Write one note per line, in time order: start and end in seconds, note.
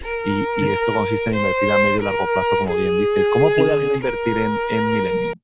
0.03 1.32 A#4
1.32 1.99 C5
2.00 2.67 A#4
2.67 4.00 G#4
4.01 5.33 A#4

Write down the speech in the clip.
Y, esto consiste en invertir a medio y largo plazo, como bien dices. ¿Cómo puede alguien invertir en en Millennium?